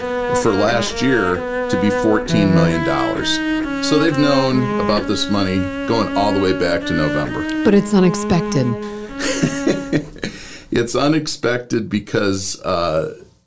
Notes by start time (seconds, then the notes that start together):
0.00 B3
0.45 A#3
0.71 G#3
0.89 A#3
1.35 B3
2.28 E3
2.71 E4
3.19 D#4
3.63 C#4
4.09 C4
4.51 G#3
5.00 C#4
6.81 D4
7.28 D#4
7.73 G#3
9.09 C#4